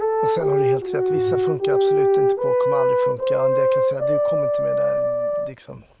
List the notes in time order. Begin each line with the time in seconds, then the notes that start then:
0.00 A4
0.41 G4
0.81 F#4
1.59 G4
2.37 B4
3.18 C5
3.98 D5